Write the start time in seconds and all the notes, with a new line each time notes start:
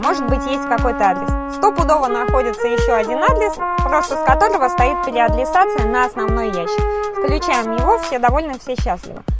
0.00 C#4
2.06 G#4
2.57 A#4
3.06 D#4
3.59 F4
4.10 D#4
4.60 F4
5.11 D#4
5.60 G#4
6.15 G4
6.64 G#4
7.13 G4
7.39 F4
7.64 E4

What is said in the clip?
Может быть, есть какой-то адрес. Стопудово находится еще один адрес, просто с которого стоит переадресация на основной ящик. включаем его, все довольны, все счастливы.